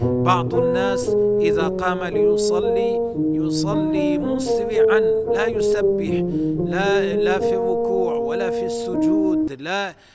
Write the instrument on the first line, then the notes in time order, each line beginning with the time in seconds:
tuba
0.00 B2
0.52 B3
1.05 G#3
1.58 F#3
2.12 G#3
2.62 A#3
3.14 D#3
3.71 D#4
3.95 D4
4.22 C4
4.45 A#3
4.72 A3
5.26 A#3
5.53 G#3
5.79 G3
6.07 F3
6.30 D#3
6.57 F3
6.84 G3
7.10 G#3
7.39 A#3
8.93 D#4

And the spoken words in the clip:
بعض الناس إذا قام ليصلي يصلي مسرعا لا يسبح. لا لا في الركوع ولا في السجود لا